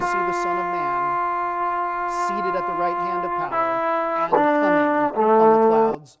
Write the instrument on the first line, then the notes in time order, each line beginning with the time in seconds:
trombone
0.00 F4
3.51 E4
4.35 D4
5.14 A3